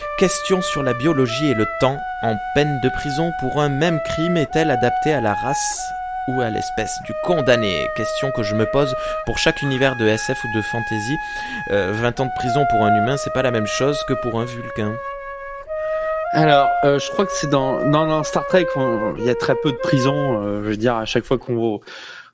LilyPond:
\new Staff \with { instrumentName = "flute" } { \time 4/4 \tempo 4 = 94 d''2 e''4 fis''4~ | fis''2 e''4 fis''4 | gis''4 fis''2 dis''4~ | dis''2~ dis''8 gis''4.~ |
gis''2. fis''8 f''8~ | f''8 dis''2 cis''4.~ | cis''8 dis''4 f''4 cis''4 dis''8~ | dis''8 cis''8 c''4 ais'4 c''4 | }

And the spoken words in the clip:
question sur la biologie et le temps en peine de prison pour un même crime est-elle adaptée à la race ou à l'espèce du condamné? Question que je me pose pour chaque univers de SF ou de fantasy. 20 euh, ans de prison pour un humain, c'est pas la même chose que pour un vulcain. Alors, euh, je crois que c'est dans, dans, Star Trek, il y a très peu de prisons. Euh, je veux dire, à chaque fois qu'on